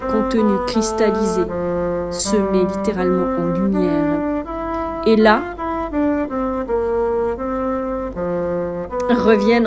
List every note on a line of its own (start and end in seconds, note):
0.00 0.36 C4
0.36 0.72 B3
0.72 1.46 A3
1.47 2.21 F3
2.24 2.96 G3
2.96 3.70 C4
3.72 4.44 D4
4.44 5.18 E4
5.18 5.55 F4
5.57 5.91 E4
5.91 6.28 D4
6.29 6.66 C4
6.66 7.36 A#3
7.36 8.10 C4
8.14 8.89 F3
8.89 9.63 B3